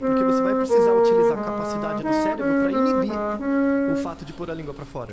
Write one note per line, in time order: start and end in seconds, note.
0.00 0.67 C4
0.68 1.34 A#3
1.34 2.01 G#3
2.02 2.36 D#4
2.38 2.71 C#4
2.71 3.04 C4
3.08 3.38 G#3
3.38 4.06 C#4